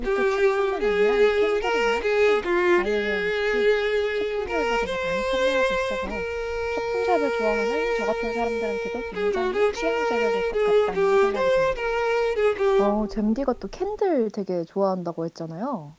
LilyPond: \new Staff \with { instrumentName = "violin" } { \time 4/4 \tempo 4 = 148 g'2 gis'2 | ais'4 gis'4 f'4 gis'4~ | gis'2. ais'4 | c''2. ais'4~ |
ais'1~ | ais'2~ ais'8 gis'8 fis'8 gis'8 | ais'2 gis'4 g'4 | c''4 ais'4. gis'8 g'4 | }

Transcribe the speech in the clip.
그리고 또 책뿐만 아니라 candle이나 펜, 다이어리와 같이 소품들도 되게 많이 판매하고 있어서 소품샵을 좋아하는 저 같은 사람들한테도 굉장히 취향 저격일 것 같다는 생각이 듭니다. 어 잼디가 또 candle 되게 좋아한다고 했잖아요.